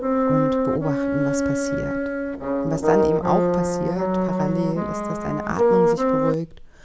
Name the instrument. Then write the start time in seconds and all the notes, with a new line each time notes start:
bassoon
0.00 C4
0.79 C#4
2.39 C#3
2.81 D#3
3.21 F3
3.96 F#3
4.74 G#3
5.57 A#3
5.96 C4